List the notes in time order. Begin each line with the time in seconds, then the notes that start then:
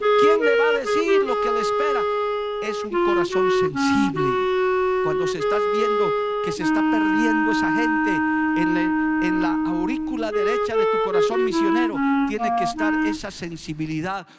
0.00 G#4
0.39 A#4
0.83 G#4
1.05 G4
1.24 G#4
2.90 F4
3.28 F#4
3.70 C#4
4.13 F#4
5.36 G#4
6.57 D#4
10.29 G#4
10.69 A4
11.10 G#4
11.30 F#4
11.49 E4
11.90 C#4
12.36 A#3
12.74 D#4